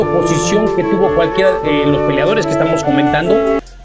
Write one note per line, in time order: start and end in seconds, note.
0.00 0.19 D3
0.00 0.80 F4
0.00 3.41 A4
0.00 0.79 D5
0.19 0.39 E3
0.41 0.61 F3
0.62 0.80 G3
0.80 1.61 A3
0.80 1.00 E4
0.80 1.61 C#5
1.02 1.22 D4
1.22 1.32 E4
1.32 1.42 F#4
1.43 1.63 G4
1.62 2.40 D3
1.62 2.42 F#4
1.62 2.43 D5
2.40 2.81 C#4
2.40 2.82 E4
2.40 2.82 E5
2.82 3.23 D4
2.82 3.24 D4
2.82 3.23 F#5
3.23 3.59 A3
3.23 3.59 C#4
3.23 3.59 E5
3.42 3.59 G4